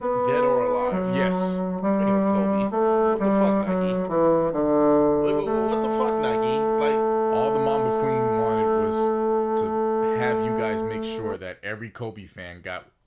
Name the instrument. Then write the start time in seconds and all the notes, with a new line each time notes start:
bassoon
0.00 B3
0.91 F#3
1.81 G3
2.70 A3
3.19 G3
3.65 F#3
4.08 E3
4.52 D3
5.44 A3